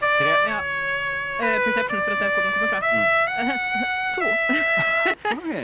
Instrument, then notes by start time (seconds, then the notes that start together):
trumpet
0.01 D5
0.48 C#5
1.41 B4
1.89 D5
2.81 E5
3.27 F#5
4.20 E5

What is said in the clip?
Tre. Ja. Eh, perception for å se hvor den kommer fra. Mm. Eh, to. Ok.